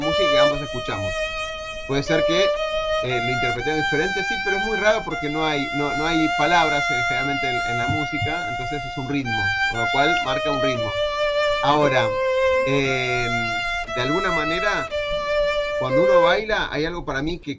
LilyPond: \new Staff \with { instrumentName = "violin" } { \time 4/4 \tempo 4 = 117 d''4 dis''2. | d''4 dis''4 f''4 g''4~ | g''2 f''2~ | f''1~ |
f''2 g''4 f''4 | dis''4 d''2 c''4~ | c''4 f''2 e''4~ | e''4 d''2 c''4 | }